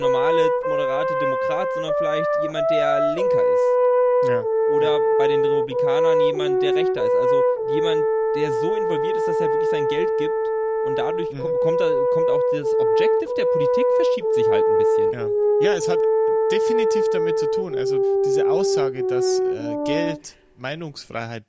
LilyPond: \new Staff \with { instrumentName = "horn" } { \time 4/4 \tempo 4 = 95 b'4 c''2 d''4 | e''4 b'2 a'4~ | a'4 b'4 fis'4 b'4 | a'1~ |
a'2 b'2 | a'4 b'4. a'4. | gis'4 a'2. | g'2 fis'4 d'4 | }